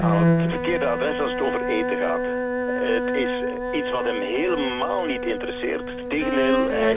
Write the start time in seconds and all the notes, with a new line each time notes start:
0.00 E3
0.51 B3
6.20 C4
6.70 A3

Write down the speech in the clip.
aan het verkeerde adres als het over eten gaat. Het is iets wat hem helemaal niet interesseert. Tegendeel, hij,